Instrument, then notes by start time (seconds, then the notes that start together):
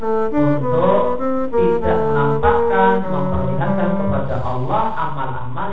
bassoon
0.00 A3
0.30 D4
0.60 B3
1.17 C4
1.51 A#3
1.79 A3
2.40 A#3
3.01 F#3
3.63 G3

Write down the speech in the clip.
untuk tidak menampakkan, memperlihatkan kepada Allah amal-amal